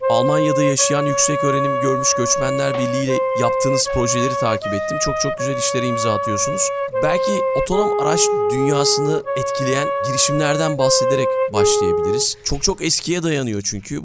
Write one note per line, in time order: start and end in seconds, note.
0.00 0.76 C5
0.76 3.06 C#5
3.06 3.83 C5
3.83 4.60 C#5
4.60 5.36 D#5
5.36 6.90 C#5
6.92 7.67 C5
7.67 9.21 G#4
9.23 10.76 C#5
10.76 11.50 C5
11.50 12.27 G#4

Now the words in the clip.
Almanya'da yaşayan yüksek öğrenim görmüş göçmenler birliği ile yaptığınız projeleri takip ettim. Çok çok güzel işlere imza atıyorsunuz. Belki otonom araç dünyasını etkileyen girişimlerden bahsederek başlayabiliriz. Çok çok eskiye dayanıyor çünkü.